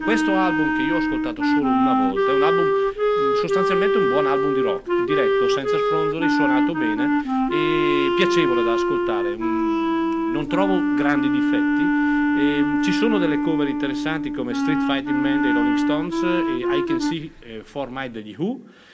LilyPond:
\new Staff \with { instrumentName = "clarinet" } { \time 4/4 \tempo 4 = 112 dis'2~ dis'8 d'8 c'4 | g'4. gis'4 g'4.~ | g'4 f'8 g'4 gis'4 d'8~ | d'8 dis'8 d'8 c'8 f'2~ |
f'4. e'2 d'8~ | d'1~ | d'2. cis'4 | d'2 e'4 f'8 e'16 d'16 | }